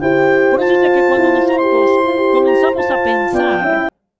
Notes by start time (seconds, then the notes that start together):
0.00 E4 G4 C5 G5
0.56 F4 A5
1.16 E4
1.47 A#5
1.57 G4 C6
2.04 F4
2.17 G4
2.46 A#5
2.76 F4 A5
3.32 B3 D5 G5
3.60 C#4 E4 E5